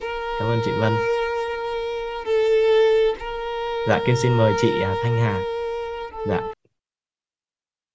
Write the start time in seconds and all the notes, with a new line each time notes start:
0.00 A#4
2.25 A4
3.19 A#4
6.10 A4